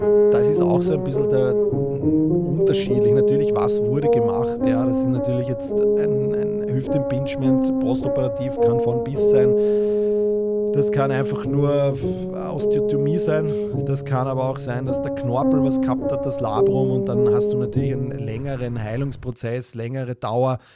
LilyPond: \new Staff \with { instrumentName = "tuba" } { \time 4/4 \tempo 4 = 105 gis4 f8 fis8 gis4 cis8 dis8 | f8 g8 gis2 ais4 | c'4 cis'4 gis2 | cis'4 c'4 cis'4 ais4 |
gis1 | cis4 fis4 gis2 | cis2 cis'4 c'4 | cis'4 g4 gis4 cis4 | }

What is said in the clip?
das ist auch so ein bisschen der, unterschiedlich. Natürlich, was wurde gemacht? Ja, das ist natürlich jetzt ein, ein Hüftimpingement, postoperativ kann von bis sein. Das kann einfach nur Osteotomie sein. Das kann aber auch sein, dass der Knorpel was gehabt hat, das Labrum, und dann hast du natürlich einen längeren Heilungsprozess, längere Dauer,